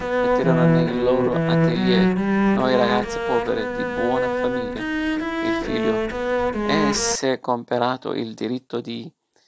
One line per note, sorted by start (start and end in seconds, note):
0.00 0.43 B3
0.43 0.86 E3
0.90 1.31 B2
1.31 1.74 E3
1.76 2.16 F#3
2.16 2.60 G3
2.61 3.03 G#3
3.03 3.46 A#3
3.46 4.76 B3
4.77 5.20 D#4
5.20 5.63 E4
5.66 6.10 A3
6.10 6.53 B3
6.53 6.95 G#3
6.95 7.15 A#3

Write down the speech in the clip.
metterono nei loro atelier noi ragazze povere di buona famiglia, il figlio, e s'è comperato il diritto di